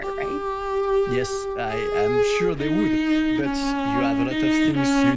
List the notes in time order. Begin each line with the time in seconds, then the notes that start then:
0.02 G4
1.69 G#4
2.59 D#4
3.43 C#4
4.30 D#4
4.75 C#4